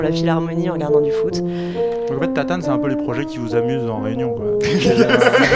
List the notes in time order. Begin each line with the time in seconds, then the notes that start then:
0.00 E3
0.86 A3
1.30 F3
1.74 A#3
2.17 C4
2.63 D4
3.08 D#4
3.50 A#3
3.95 C4
4.16 A#3
4.38 G#3
4.84 A#3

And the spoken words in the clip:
la philharmonie en regardant du foot. Donc en fait, Tatane, c'est un peu les projets qui vous amusent en réunion, quoi.